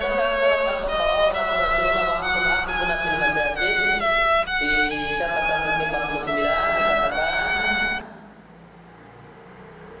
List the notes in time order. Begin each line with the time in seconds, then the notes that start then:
0.00 C#5
0.88 D#5
1.34 E5
2.21 F#5
2.67 G#5
3.55 F#5
4.00 E5
4.46 F#5
4.90 G#5
6.26 E5
7.11 F#5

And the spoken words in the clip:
tentang salat Al-Baqarah wala tubashiruna wa antum atifuna fil masajid. Di catatan ke-49 dikatakan